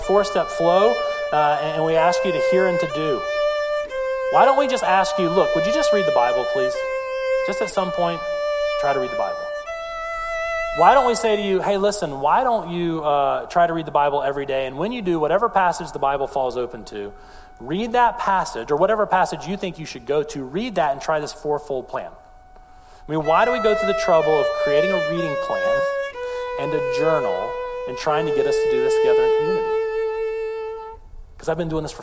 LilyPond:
\new Staff \with { instrumentName = "violin" } { \time 4/4 \tempo 4 = 62 d''2 c''4 d''4 | c''4 d''2 c''4 | d''2 e''2 | fis''1~ |
fis''1~ | fis''1 | e''4 d''4 cis''4 b'4~ | b'4 a'2. | }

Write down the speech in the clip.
four step flow, uh, and we ask you to hear and to do. Why don't we just ask you, look, would you just read the Bible, please? Just at some point, try to read the Bible. Why don't we say to you, hey, listen, why don't you uh, try to read the Bible every day? And when you do, whatever passage the Bible falls open to, read that passage or whatever passage you think you should go to, read that and try this fourfold plan. I mean, why do we go through the trouble of creating a reading plan and a journal and trying to get us to do this together in community? Because I've been doing this for